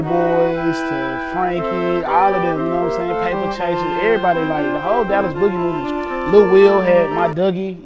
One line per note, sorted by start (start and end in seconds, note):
0.00 0.50 D#4
0.00 0.53 F#4
0.00 1.56 B4
0.00 0.53 F#5
0.53 1.54 E4
0.53 1.55 E4
0.53 1.52 G5
1.52 2.03 C4
1.52 2.05 A4
1.52 2.04 C5
1.52 2.02 E5
2.03 2.53 B3
2.03 3.04 G4
2.03 2.54 D5
2.03 2.56 G5
2.54 2.79 C4
2.54 5.84 C5
2.54 3.06 E5
2.79 3.04 A#3
3.04 3.31 A3
3.04 3.29 A4
3.04 3.30 F5
3.30 3.56 G3
3.30 3.55 G4
3.30 3.55 G5
3.56 4.33 F3
3.56 4.29 F4
3.56 4.07 A5
4.07 5.33 G5
4.29 4.54 C4
4.29 4.53 E4
4.53 4.79 D4
4.53 4.79 F4
4.80 5.05 E4
4.80 5.08 G4
5.06 5.31 C4
5.06 5.32 E4
5.32 6.83 F4
5.32 5.55 F4
5.32 6.82 A5
5.55 5.80 E4
5.82 6.07 D4
5.82 7.33 D5
6.08 6.33 C4
6.35 6.59 A#3
6.59 6.82 A3
6.82 7.08 G3
6.82 6.94 A#3
6.82 7.33 A#5
6.94 7.32 G4
7.09 7.33 A3